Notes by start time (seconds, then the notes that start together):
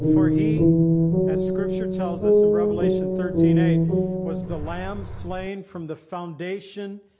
0.00 D#3
0.59 E3
1.11 F#3
2.21 G#3
2.80 F#3
3.34 E3
3.89 F#3